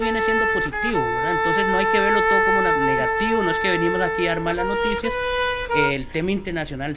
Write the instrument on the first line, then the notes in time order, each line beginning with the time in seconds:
oboe
0.00 A4
0.71 G#4
0.93 A4
4.56 A#4
5.03 B4
5.69 A#4